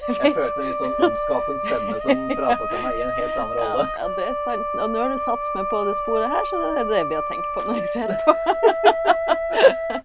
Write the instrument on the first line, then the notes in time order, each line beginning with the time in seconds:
flute
0.00 D5
1.99 D#5
4.00 D5
8.01 E5